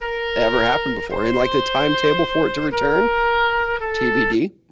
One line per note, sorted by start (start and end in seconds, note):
0.00 1.10 A#4
1.10 2.71 C5
2.71 3.80 A#4
3.80 4.34 A4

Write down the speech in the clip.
ever happened before. And like the timetable for it to return, TBD.